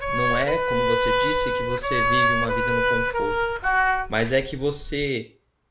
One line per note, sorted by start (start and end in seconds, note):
0.00 0.45 C#5
0.46 1.80 B4
1.82 2.47 C#5
2.47 3.13 B4
3.13 3.58 A#4
3.62 4.07 F#4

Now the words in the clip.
não é, como você disse, que você vive uma vida no conforto, mas é que você